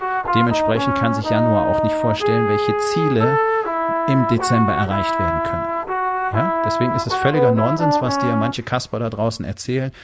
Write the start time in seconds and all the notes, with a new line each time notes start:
0.00 F#4
0.26 F4
0.50 D#4
0.76 C#4
1.24 D#4
2.20 G#4
3.19 A4
3.65 E4
4.40 F#4
4.89 E4
5.87 F#4
6.34 E4
7.10 F#4
7.32 B3
7.56 E4
7.78 D4
8.06 C#4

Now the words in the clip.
Dementsprechend kann sich Januar auch nicht vorstellen, welche Ziele im Dezember erreicht werden können. Ja, deswegen ist es völliger Nonsens, was dir manche Kasper da draußen erzählen.